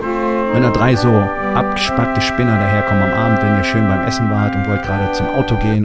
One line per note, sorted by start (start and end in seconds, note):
0.00 0.91 A3
0.00 0.90 C4
0.00 0.44 F4
0.00 0.93 C5
0.44 0.90 D#4
0.90 1.37 B3
0.90 1.36 D4
0.90 5.75 G4
0.90 1.84 D5
1.36 1.84 G3
1.36 1.82 B3
1.84 4.84 C4
1.84 4.82 C4
1.84 4.37 E5
4.37 4.83 F5
4.82 5.75 B3
4.82 5.75 D4
4.82 5.75 G5